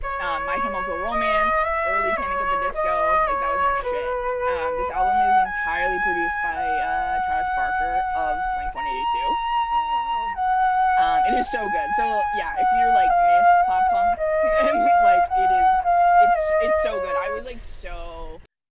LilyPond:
\new Staff \with { instrumentName = "flute" } { \time 4/4 \tempo 4 = 110 cis''2 dis''4 e''4 | cis''4 dis''4 cis''4 b'4~ | b'4 fis''4 gis''2 | fis''1 |
ais''2. fis''4~ | fis''4 gis''2 fis''4 | f''4 fis''8 f''8 dis''4 f''4 | fis''4 f''4 dis''4 cis''4 | }